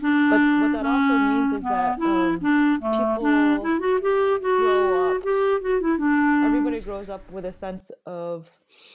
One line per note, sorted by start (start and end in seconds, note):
0.00 0.78 D4
0.78 1.58 C#4
1.61 1.97 B3
1.97 2.37 E4
2.40 2.79 D4
2.79 3.19 A3
3.20 3.60 D4
3.60 3.79 E4
3.79 3.99 F#4
4.01 4.40 G4
4.40 5.20 F#4
5.22 5.61 G4
5.61 5.81 F#4
5.81 5.97 E4
5.97 6.77 D4